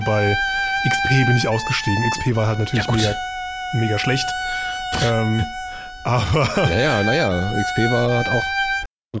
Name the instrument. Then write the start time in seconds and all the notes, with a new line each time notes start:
violin
0.00 G5
1.51 A5
2.34 F#5
6.53 G5
7.30 F#5
8.07 G5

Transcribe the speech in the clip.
bei XP bin ich ausgestiegen. XP war halt natürlich Ja, mega, mega schlecht. ähm, aber Ja, ja, naja, XP war, hat auch eine